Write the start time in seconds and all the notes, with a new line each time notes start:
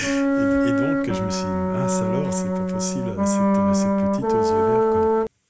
0.00 C#4
1.08 F#3
3.15 G3
4.21 A3